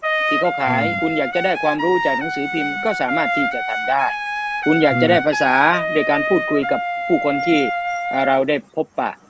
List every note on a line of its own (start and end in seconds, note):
0.02 0.44 D#5
0.44 1.32 F5
1.32 1.54 F#5
1.54 1.76 G#5
1.78 2.20 A#5
2.20 3.07 F#5
3.07 3.51 F5
3.51 3.95 F#5
3.97 4.63 G#5
4.63 4.83 F#5
4.83 5.05 F5
5.06 5.28 F#5
5.31 5.72 G#5
5.72 6.60 D#5
6.62 8.36 F5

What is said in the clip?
ที่เขาขาย คุณอยากจะได้ความรู้จากหนังสือพิมพ์ก็สามารถที่จะทำได้คุณอยากจะได้ภาษาโดยการพูดคุยกับผู้คนที่เอ่อเราได้พบปะ